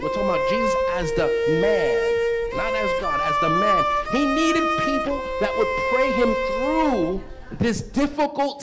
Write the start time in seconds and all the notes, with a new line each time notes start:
0.00 C5
1.01 A#4
2.51 C5
3.02 D5
4.05 D#5
5.08 C5